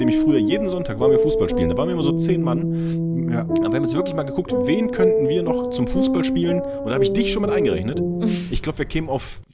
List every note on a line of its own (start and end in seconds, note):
0.00 0.48 D#4
0.48 0.98 C#4
1.00 1.49 A3
1.49 1.98 B3
1.99 3.47 E3
3.49 3.94 E4
3.94 4.43 C#4
4.49 4.96 B3
4.96 5.45 A3
5.45 5.93 B3
5.93 6.43 C4
6.46 6.94 C#4
6.94 7.43 G3
7.44 7.68 G#3
7.68 7.92 F#3
7.94 8.44 F3